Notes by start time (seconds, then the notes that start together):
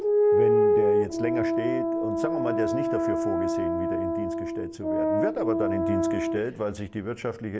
0.00 G#4
1.08 E4
4.80 D#4
5.36 E4